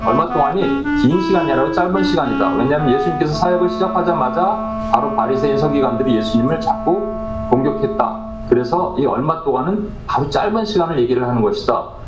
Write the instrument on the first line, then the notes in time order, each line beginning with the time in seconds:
clarinet
0.00 A3
0.27 B3
0.58 C#4
0.82 D4
1.08 E4
1.91 D4
2.19 C#4
2.74 B3
3.29 A3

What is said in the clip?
얼마 동안이 긴 시간이 아니라 짧은 시간이다. 왜냐하면 예수님께서 사역을 시작하자마자 바로 바리새인 서기관들이 예수님을 잡고 공격했다. 그래서 이 얼마 동안은 바로 짧은 시간을 얘기를 하는 것이다.